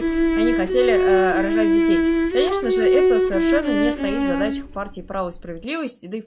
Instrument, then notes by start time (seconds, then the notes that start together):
viola
0.00 E4
0.67 F#4
1.32 E4
2.31 F#4
2.49 G4
2.64 F#4
3.32 E4
3.63 D4
3.97 C#4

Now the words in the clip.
и они хотели э, рожать детей. Конечно же, это совершенно не стоит в задачах партии права и справедливости, да и, в